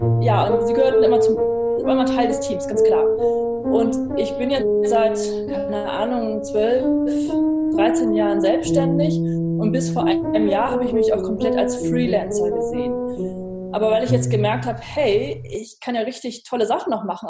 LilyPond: \new Staff \with { instrumentName = "tuba" } { \time 4/4 \tempo 4 = 132 ais,4 ais4 a4 ais4 | c'4 cis'4 a4 ais4 | c'4 cis'4 gis2 | cis'2. d'4 |
dis'4 e'2 e4~ | e2 e'8 dis'8 cis'8 b8 | a8 fis8 b4 e8 fis8 gis8 ais8 | b4 fis2 b,4 | }